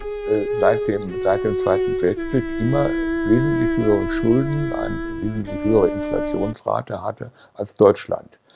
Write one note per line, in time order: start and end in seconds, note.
0.00 1.07 G#4
1.09 2.16 F#4
2.16 5.43 E4
5.45 6.53 D4